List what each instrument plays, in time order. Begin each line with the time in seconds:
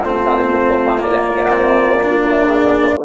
0.00 bassoon A3, cello C4, horn F4, trumpet C5
0.98 cello A#3, bassoon A#3, trumpet D5
1.49 cello C4
2.02 cello D4
2.45 horn G#4